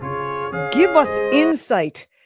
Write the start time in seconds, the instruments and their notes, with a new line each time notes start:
0.00 tuba C#3, trombone F4, horn G#4, trumpet C#5
0.50 tuba C#4, trombone G#4, horn C#5, trumpet F5
1.01 tuba G#3, horn C5, trumpet D#5
1.30 trombone F#4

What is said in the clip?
give us insight